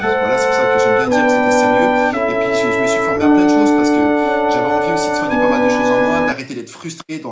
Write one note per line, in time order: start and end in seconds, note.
0.00 1.06 A3
0.00 1.07 A4
0.00 1.06 C5
0.00 1.05 F#5
1.06 2.11 B3
1.06 2.14 D4
1.06 2.11 B4
1.06 2.13 G5
2.11 3.16 C#4
2.11 3.17 E4
2.11 5.26 A4
2.11 3.18 E5
3.17 6.32 D4
3.17 4.22 D4
3.17 5.29 F#5
4.22 5.27 C#4
5.26 6.32 B3
5.26 6.31 B4
5.26 6.32 G#5